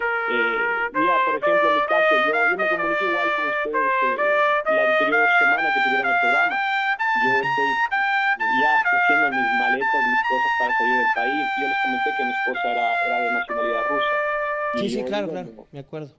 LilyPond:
\new Staff \with { instrumentName = "trumpet" } { \time 4/4 \tempo 4 = 129 ais'2 c''4 d''4 | dis''4 f''8 dis''8 d''2 | c''4 d''4 dis''4 f''4 | g''4 f''4 g''4 a''4 |
ais''4 g''4 a''4 f''4 | g''4 a''4 ais''4 a''4 | g''2. f''4~ | f''4 d''2. | }